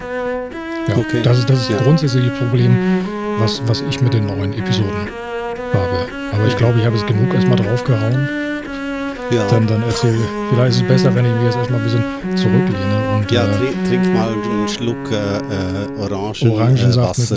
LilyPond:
\new Staff \with { instrumentName = "cello" } { \time 4/4 \tempo 4 = 118 b4 e'4 dis'8 cis'8 c'4 | cis'4 fis4 gis4 cis4~ | cis4 fis8 gis8 ais4 b4 | cis'8 b8 ais8 gis8 fis4 b8 cis'8 |
d'4 cis'4 b4 ais4 | gis4 fis4 b4 cis'4 | fis4 c'4 cis'4 fis4 | gis4 cis2. | }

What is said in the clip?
ja, Okay. das ist das ist Ja. grundsätzlich das Problem, was, was ich mit den neuen Episoden habe. Aber ich glaube, ich habe es genug erstmal draufgehauen. Ja. dann, dann erzähl. Vielleicht ist es besser, wenn ich mich jetzt erstmal ein bisschen zurücklehne und. Ja, äh, trink mal einen Schluck äh, äh Orangen, Orangensaft Wasser.